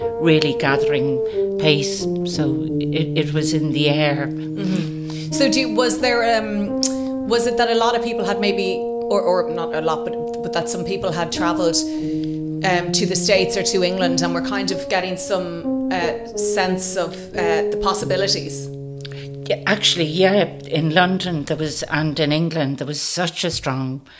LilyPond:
\new Staff \with { instrumentName = "tuba" } { \time 4/4 \tempo 4 = 90 ais4 a4 g4 f8 dis8 | d4 dis2. | dis'4 cis'4 c'4 ais4~ | ais1~ |
ais4 dis'4 dis4 f4 | ais4 c'4 cis'4. c'8 | ais8 gis8 fis4 gis4 cis4~ | cis1 | }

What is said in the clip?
really gathering pace. So it, it was in the air. So do was there um was it that a lot of people had maybe or or not a lot but but that some people had traveled um to the states or to England and were kind of getting some uh, sense of uh, the possibilities. Yeah, actually, yeah, in London there was, and in England there was such a strong